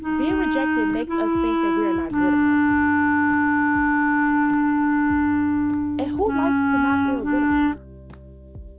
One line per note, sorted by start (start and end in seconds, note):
0.00 1.03 D#4
1.07 2.09 E4
2.09 6.23 D4
6.23 7.22 C#4
7.22 7.74 D4